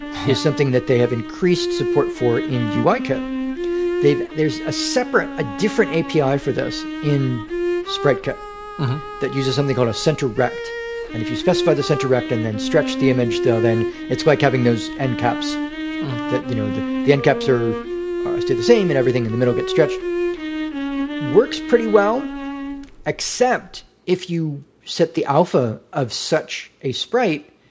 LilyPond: \new Staff \with { instrumentName = "viola" } { \time 4/4 \tempo 4 = 84 d'4 dis'4 f'4 dis'8 d'8 | c'4 f'4 dis'4 cis'4~ | cis'4 dis'4. f'8 g'8 gis'8~ | gis'2~ gis'8 ais'4 dis'8 |
f'8 g'8 dis'8 c'4 f'4 dis'8~ | dis'4 d'4 dis'8 d'8 c'4 | ais4 f'2 fis'4 | f'8 dis'8 cis'8 d'8 dis'4 cis'4 | }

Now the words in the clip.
is something that they have increased support for in UIKit. They've there's a separate, a different API for this in SpriteKit that uses something called a center rect. And if you specify the center rect and then stretch the image, then it's like having those end caps. That you know the, the end caps are, are stay the same and everything in the middle gets stretched. Works pretty well, except if you set the alpha of such a sprite